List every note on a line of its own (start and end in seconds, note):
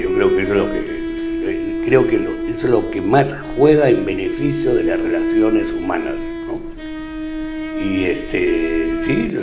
0.00 0.42 F#4
0.42 0.85 D#4
0.86 3.40 E4
3.40 4.23 D#4
4.23 6.76 E4
6.76 8.45 D#4
8.45 9.28 E4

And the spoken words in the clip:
yo creo que eso es lo que creo que eso es lo que más juega en beneficio de las relaciones humanas, ¿no? Y este, sí, lo